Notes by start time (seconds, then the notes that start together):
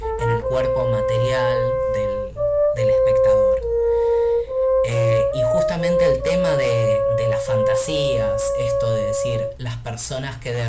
0.01 A4
0.19 A#4
0.42 C5
2.35 D5
2.76 C5
3.60 A#4
4.47 C5
4.89 C#5
5.31 D#5
5.76 C5
6.19 C#5
7.46 C5
7.84 C#5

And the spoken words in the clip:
en el cuerpo material del espectador. Eh, y justamente el tema de, las fantasías, esto de decir, las personas que de